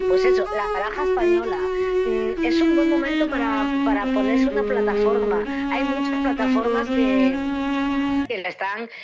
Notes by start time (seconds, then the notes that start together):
0.00 F#4
0.45 G#4
0.95 F#4
1.19 F4
1.43 F#4
2.36 E4
3.04 D#4
3.28 C#4
4.01 C4
4.50 G#3
5.45 C#4
6.37 C4
6.63 A#3
6.85 C4
7.31 C#4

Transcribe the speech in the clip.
Pues eso, la baraja española mm, es un buen momento para, para ponerse una plataforma. Hay muchas plataformas que que le están